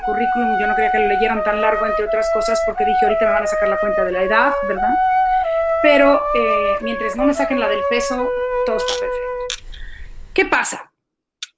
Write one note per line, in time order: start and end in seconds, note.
0.00 1.34 F#5
1.34 2.02 D#5
2.05 2.73 E5
2.75 3.08 F#5
3.08 3.40 E5
3.40 4.08 D#5
4.10 4.76 C#5
4.76 5.43 F#5
5.43 6.11 E5
6.11 6.80 D5
6.81 7.15 C#5
7.17 7.34 D5
7.34 7.49 E5
7.49 8.17 C#5
8.17 9.53 B4